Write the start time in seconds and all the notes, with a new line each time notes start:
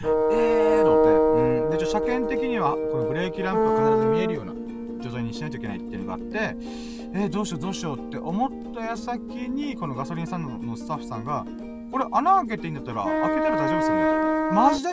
0.02 D#3
3.50 A3
4.35 A#3
13.03 D#4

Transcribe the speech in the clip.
えーと思って、うん。で、ちょ、車検的には、このブレーキランプは必ず見えるような状態にしないといけないっていうのがあって、えー、どうしようどうしようって思った矢先に、このガソリンスタンドのスタッフさんが、これ穴開けていいんだったら、開けたら大丈夫ですよ、みたいな。マジで？